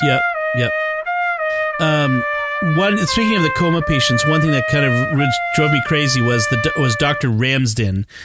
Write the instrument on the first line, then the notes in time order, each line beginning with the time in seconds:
trumpet
0.00 F5
0.34 D#5
1.05 F5
1.38 D#5
1.72 D5
3.07 C5
3.80 D5
4.45 D#5
5.17 F5
5.85 D5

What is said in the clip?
Yep. Yep. Um, one speaking of the coma patients, one thing that kind of re- drove me crazy was the was Doctor Ramsden.